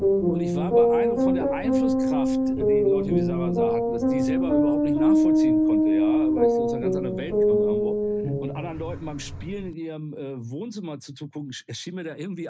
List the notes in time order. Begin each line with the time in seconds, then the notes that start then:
0.00 G3
0.21 F3
0.70 A#3
1.16 C4
1.40 C#4
1.63 C4
2.59 G#3
2.82 G3
3.10 F3
3.55 A#3
4.01 C4
4.48 D4
4.95 D#4
6.36 A#3
6.82 F#3
7.30 G#3
8.24 C#3